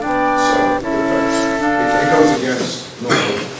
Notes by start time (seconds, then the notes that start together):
0.00 B3 D4 D5 G5
0.80 C#4 E4 A4 E5
1.58 D4 F5